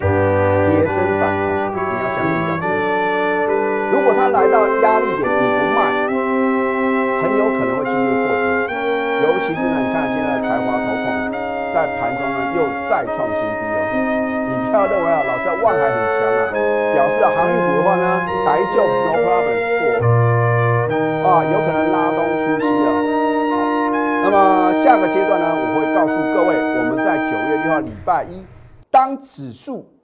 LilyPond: <<
  \new Staff \with { instrumentName = "trumpet" } { \time 4/4 \tempo 4 = 69 g'4 b'4 cis''4 d''4 | b'4 c''4 d''4 e''4~ | e''4 f''4 g''4 gis''4 | fis''4 f''2 dis''4~ |
dis''4 e''4 fis''4 gis''4~ | gis''4 ais''4 f''4 d''4 | g''2 ais''4. gis''8 | g''2 fis''4 g''4 | }
  \new Staff \with { instrumentName = "horn" } { \time 4/4 d'4 g'2 a'4~ | a'8 g'4 fis'8 g'2~ | g'4 gis'4 ais'4 gis'4~ | gis'1~ |
gis'2 cis''4 c''4~ | c''4 ais'8 c''8 d''8 ais'4.~ | ais'1~ | ais'1 | }
  \new Staff \with { instrumentName = "trombone" } { \time 4/4 b4 d'4 e'4 d'4~ | d'4 c'4 d'4 c'4~ | c'2 cis'4 dis'4~ | dis'2 cis'4 dis'4~ |
dis'4 cis'8 e'8 a'4 dis'4 | f'2 ais'4 f'4 | dis'2 f'8 dis'8 f'4 | dis'1 | }
  \new Staff \with { instrumentName = "tuba" } { \time 4/4 g,4 g4 fis8 e8 fis4 | g4 a4 b4 c'4~ | c'2 ais4 c'4~ | c'4 cis'2. |
c'4 cis'4 a4 gis4 | f4 fis8 gis8 ais4 ais,4 | dis4 dis'4 d'2 | dis'1 | }
>>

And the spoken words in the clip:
跌升反弹，你要相信李老师。如果它来到压力点，你不卖。很有可能会继续的破底哦，尤其是呢，你看今天的台华投控哦，在盘中呢又再创新低哦。你不要认为啊，老师望海很强啊，表示啊航运股的话呢，打一 job no problem 错 哦，啊有可能拉东出西啊，好那么下个阶段呢，我会告诉各位，我们在九月六号礼拜一，当指数